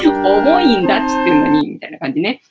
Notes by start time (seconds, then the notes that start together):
0.00 G3 D4 A#4 G5
0.80 C4 D#4 C5 A5